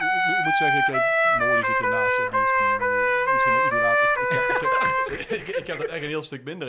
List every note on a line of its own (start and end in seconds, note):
0.00 0.44 F#5
0.44 0.91 G5
0.93 1.39 E5
1.39 1.62 D5
1.63 1.82 C5
1.82 2.29 B4
2.32 2.79 C5
2.80 3.26 B4
3.26 3.70 C5
3.70 4.16 D5
4.16 4.62 B4
4.63 5.10 C5